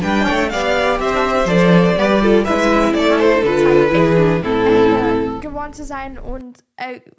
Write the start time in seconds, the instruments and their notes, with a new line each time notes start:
0.00 cello G3, viola D4, violin B4 G5
0.25 cello A3, violin C#5
0.49 cello B3, viola G4, violin D5 F5
0.99 cello C4, violin C5 E5
1.45 cello F3, viola A4, violin D5
1.97 cello G3, viola G4, violin B4
2.22 viola F4, violin A4
2.44 cello G#3, viola E4, violin B4 E5
2.93 cello A3, violin A4 D5
3.18 violin C5
3.43 cello D3, viola F4, violin B4
3.89 cello E3, viola E4, violin G#4
4.17 viola D4
4.41 cello A2, viola C4, violin E4 A4